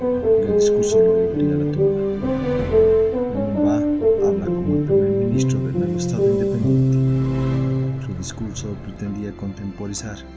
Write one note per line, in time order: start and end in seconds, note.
0.00 0.22 B3
0.23 0.45 A3
0.46 0.90 G#3
0.90 1.32 A3
1.32 1.76 D3
1.76 2.20 G3
2.22 2.43 C4
2.43 2.65 B3
2.71 3.12 A3
3.12 3.34 B3
3.34 3.55 C#4
3.55 3.99 D4
4.00 4.17 A3
4.17 4.39 G3
4.45 4.65 F3
4.65 4.87 D3
4.88 5.31 G3
5.31 5.73 C3
5.73 6.17 F3
6.17 6.61 G3
6.62 7.95 C3